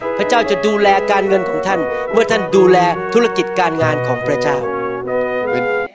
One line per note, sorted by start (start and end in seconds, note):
0.00 0.21 E4
0.00 1.26 G#4
0.00 0.43 B4
0.00 1.67 E5
0.22 0.43 D#4
0.43 0.85 C#4
0.43 0.82 C#5
0.82 1.25 G#3
0.82 1.24 B4
1.25 1.67 A#3
1.25 2.10 F#4
1.25 1.68 C#5
1.68 1.87 B3
1.68 2.92 B4
1.68 2.06 D#5
1.87 2.08 A#3
2.06 2.30 G#3
2.06 2.29 E4
2.06 2.27 E5
2.29 2.51 F#3
2.29 2.50 F#4
2.29 2.51 D#5
2.51 2.93 E3
2.51 2.93 G#4
2.51 3.77 C#5
2.92 3.76 F#3
2.92 4.20 F#4
2.92 3.75 A#4
3.75 4.22 B2
3.75 4.17 B4
3.75 4.61 D#5
4.20 4.62 B3
4.20 4.59 B3
4.20 5.45 F#4
4.59 5.01 A#3
4.59 5.04 C#4
4.59 5.03 C#5
5.03 5.41 B3
5.03 5.86 B3
5.03 5.46 D#5
5.41 5.83 G#3
5.41 5.86 G#4
5.41 5.86 F5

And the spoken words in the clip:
พระเจ้าจะดูแลการเงินของท่านเมื่อท่านดูแลธุรกิจการงานของพระเจ้า Wenn,